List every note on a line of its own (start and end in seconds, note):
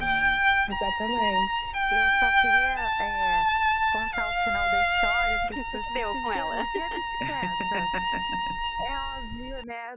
0.00 0.69 G5
0.70 1.73 A#5
1.73 2.76 G5
2.76 4.12 A5
4.12 5.50 F5
5.51 9.64 A#5